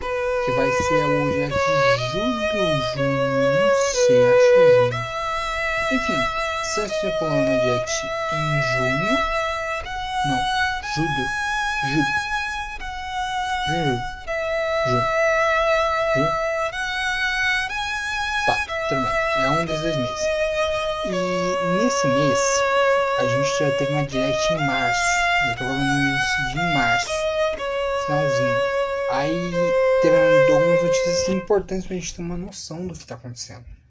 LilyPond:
\new Staff \with { instrumentName = "violin" } { \time 4/4 \tempo 4 = 61 b'4. cis''8 dis''4 cis''4 | b'4 e''2 dis''4 | e''2 fis''4 gis''4~ | gis''4 fis''4. e''4.~ |
e''4 fis''4 gis''4 e''4 | dis''4. cis''2~ cis''8~ | cis''8 dis''8 f''4 fis''4 f''8 dis''8 | cis''2 c''2 | }